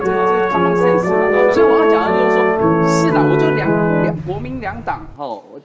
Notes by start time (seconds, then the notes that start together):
0.00 F#3 F#4 A4 C#5
0.50 F3 C#4 G#4
0.79 B3
1.01 F#3 A3 F#4 D5
1.26 G#3 B3
1.54 A3 C#4 E4 C#5
1.78 A3
2.04 F#3 F#4 D5
2.57 E3 C#4 C#5
3.09 D3 F#4 B4
3.62 E3 G#3 E4
3.87 D4